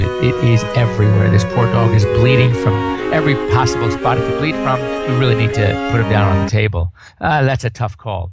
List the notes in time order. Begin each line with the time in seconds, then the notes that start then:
0.00 B3 F#4 B4 D#5
0.27 A#3
0.48 G#3 G#4
0.76 F#3
0.99 F3 C#5
1.49 F#3 F#4 A#4
1.74 F4
1.99 G#3 F#4 G#4 B4
2.26 D#4
2.48 A#3 C#4 F#4 A#4
2.98 C4 D#4 G#4
3.48 C#4 F4
3.99 A#3 G4 D#5
4.47 G#3 C4 G#4
4.76 A#3 C#4
4.96 C4 D#4
5.23 G#3 C4
5.51 C#4 F5
5.98 G3 A#4 D#5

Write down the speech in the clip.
it! It is everywhere. This poor dog is bleeding from every possible spot it could bleed from. We really need to put him down on the table." Uh, that's a tough call.